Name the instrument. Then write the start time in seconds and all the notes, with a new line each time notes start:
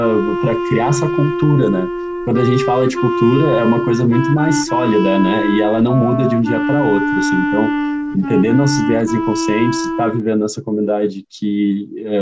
clarinet
0.00 F4
2.31 G4
2.92 F4
4.09 E4
4.35 D4
4.65 E4
5.84 A3
6.42 D4
8.17 C#4
8.43 D4
9.04 E4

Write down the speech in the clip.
para criar essa cultura, né? quando a gente fala de cultura, é uma coisa muito mais sólida, né? E ela não muda de um dia para outro, assim. Então, entender nossos viés inconscientes, estar tá vivendo nessa comunidade que,